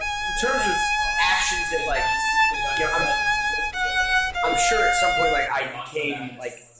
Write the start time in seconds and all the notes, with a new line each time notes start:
0.00 G#5
1.94 A5
2.54 G#5
3.72 F#5
4.34 F5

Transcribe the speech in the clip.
In terms of actions that like, you know, I'm- I'm sure at some point like I became like